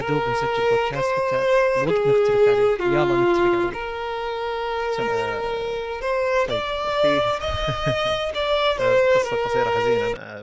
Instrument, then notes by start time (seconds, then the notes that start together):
violin
0.00 A#4
0.94 C5
1.87 G#4
2.79 F4
3.73 A#4
6.01 C5
6.49 D5
7.40 D#5
8.34 D5
8.77 C5
9.23 A#4